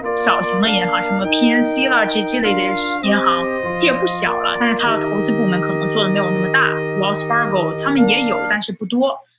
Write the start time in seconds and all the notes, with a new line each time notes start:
0.00 A#3 F4 A#4 D5
0.62 D4 F5
1.21 D#4 G5
2.42 D4 F4 F5
3.01 C4 G4 C5 D#5
3.63 F3 F4
4.22 A#3 A#4 D5
4.78 D#3 G4 D#5
7.96 A#3 D4 F5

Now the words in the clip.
小型的银行，什么 PNC 啦这这类的 银行，它也不小了，但是它的投资部门可能做的没有那么大。Wells Fargo 他们也有，但是不多。